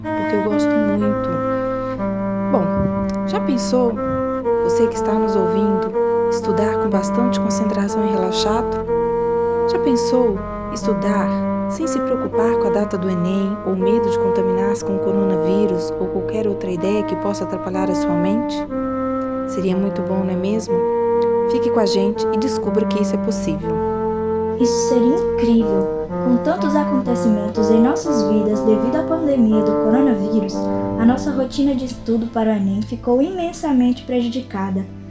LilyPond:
\new Staff \with { instrumentName = "bassoon" } { \time 4/4 \tempo 4 = 61 dis'8 d'8 c'4 g2 | c'8 ais8 a4 ais8 a8 g4 | a4 ais4. gis8 g4 | c'8 ais8 gis4 ais4 dis4~ |
dis4 dis'4 d'4 c'4 | f4 ais4. a8 g4 | a4 ais4 dis8 f8 g8 f8 | dis8 d8 c4 d4 g,4 | }